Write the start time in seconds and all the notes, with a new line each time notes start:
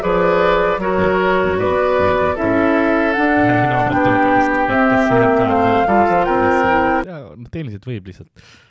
0.00 F3 G#4 B4 D5
0.77 F#3 F#4 A#4 C#5
1.58 B3 B4 D5
2.34 C#4 E4 A4 E5
3.12 D4 F#5
3.91 B3 G4 G5
4.67 C4 E5
5.09 A#3
5.46 A3 C5 F5
5.86 G3 F4 A4
6.09 F3
6.24 C4 A#4 G5
6.67 E4